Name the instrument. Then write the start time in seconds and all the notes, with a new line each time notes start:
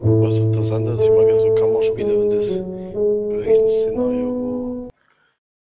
tuba
0.02 A2
0.96 A3
1.98 G#3
2.47 F#3
2.94 G#3
3.45 A3
3.94 B3